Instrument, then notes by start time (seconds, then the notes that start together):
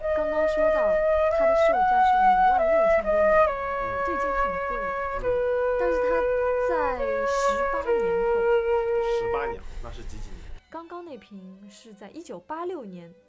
flute
0.00 D#5
1.30 E5
1.72 F#5
2.58 E5
3.04 D#5
3.47 C#5
5.22 B4
6.97 C#5
7.85 A#4